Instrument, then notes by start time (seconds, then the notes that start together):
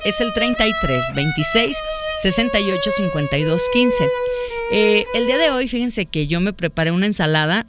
violin
0.00 D#5
0.55 E5
1.14 F#5
1.38 E5
1.70 D#5
2.27 C#5
3.38 B4
4.48 A#4
5.05 B4